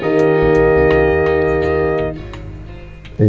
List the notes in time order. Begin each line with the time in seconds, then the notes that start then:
0.00 D#3 A#3 G4 D#5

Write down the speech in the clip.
A